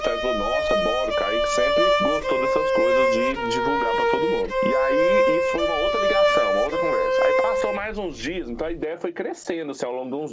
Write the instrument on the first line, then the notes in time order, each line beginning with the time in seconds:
violin
0.00 D#5
1.10 D5
2.22 C5
3.34 A#4
4.49 C5
5.58 D5
6.70 C5